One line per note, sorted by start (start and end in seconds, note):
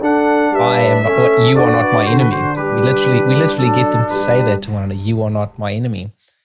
0.00 0.51 D4
0.00 1.04 D4
0.00 0.52 A4
0.00 0.54 F#5
0.51 1.02 G3
0.51 1.05 B4
0.51 1.55 E5
1.03 1.55 A3
1.03 1.54 C#4
1.03 1.80 A4
1.54 2.06 D4
1.54 2.56 F#4
1.54 2.06 D5
1.80 2.06 B4
2.06 2.57 D3
2.06 2.32 A4
2.06 2.18 C5
2.19 2.31 B4
2.31 4.12 D4
2.31 2.56 C5
2.56 3.58 G3
2.56 3.58 G4
2.56 3.58 B4
3.58 4.09 F#3
3.58 4.60 D4
3.58 4.09 A4
4.09 4.63 G3
4.09 4.64 G4
4.09 4.60 B4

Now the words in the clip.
"I am not, you are not my enemy." We literally, we literally get them to say that to one another. You are not my enemy.